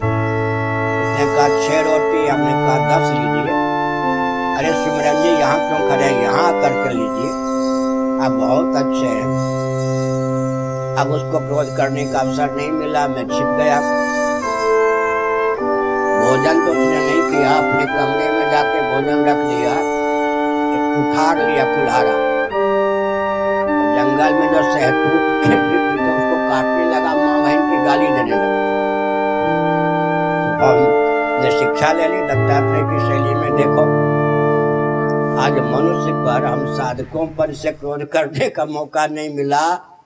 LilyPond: <<
  \new Staff \with { instrumentName = "trumpet" } { \time 4/4 \tempo 4 = 52 e''2 fis''4 a''4 | g''4. f''8 e''2~ | e''2.~ e''8 d''8~ | d''8 c''4 d''4 e''8 f''8 g''8~ |
g''8 fis''2 g''4 ais''8~ | ais''8 a''4 g''4 a''4.~ | a''8 g''2 f''4 e''8~ | e''8 d''2.~ d''8 | }
  \new Staff \with { instrumentName = "horn" } { \time 4/4 a'1 | d''4 b'4 g'2~ | g'1~ | g'8 a'4 g'2 a'8~ |
a'2~ a'8 ais'8 c''8 d''8~ | d''4 c''8 ais'4 dis''4 d''8 | c''8 ais'2 a'4. | g'8 f'2.~ f'8 | }
  \new Staff \with { instrumentName = "trombone" } { \time 4/4 cis'2 d'4 f'4 | d'2 c'2~ | c'2.~ c'8 d'8~ | d'8 e'4 d'4 c'8 d'8 e'8~ |
e'8 d'2. g'8~ | g'4 fis'8 g'2 fis'8~ | fis'8 d'2.~ d'8 | cis'4 a2. | }
  \new Staff \with { instrumentName = "tuba" } { \time 4/4 a,4 a4 d4 d'8 c'8 | b4 g4 c'2 | c2~ c8 c'4 b8~ | b8 a4 b4 c'4 cis'8~ |
cis'8 d'2 ais8 a8 g8~ | g8 d'4 dis'8 d'8 c'4 d'8~ | d'8 g4 e4 a4. | a,4 d2. | }
>>